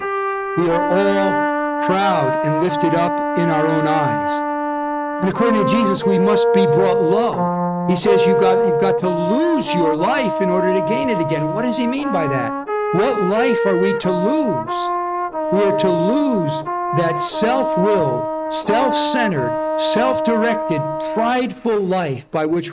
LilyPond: \new Staff \with { instrumentName = "trombone" } { \time 4/4 \tempo 4 = 90 g'4 d'2 dis'4 | d'1 | c'4 ais2 f4 | ais4. dis'4 d'8 dis'4~ |
dis'2 cis'4 gis'4 | ais'4 dis'4 f'4 dis'4~ | dis'4 f'4 dis'2 | d'4 dis'2. | }